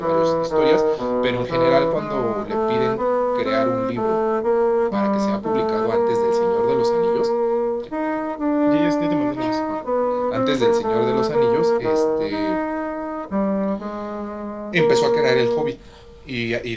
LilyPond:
\new Staff \with { instrumentName = "bassoon" } { \time 4/4 \tempo 4 = 122 e4 dis4 b,4 e4 | gis4 a4 b4 c'4 | a4 ais4 g4 a4 | ais1 |
dis'4 d'2 dis'4 | b4 c'8 ais8 a4 ais4 | dis4 dis'2 g4 | gis2 ais2 | }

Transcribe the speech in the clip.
varias historias, pero en general cuando le piden crear un libro para que sea publicado antes del Señor de los Anillos, Ya, ya, ya te mandé el enlace. antes del Señor de los Anillos, este empezó a crear el Hobbit. Y, y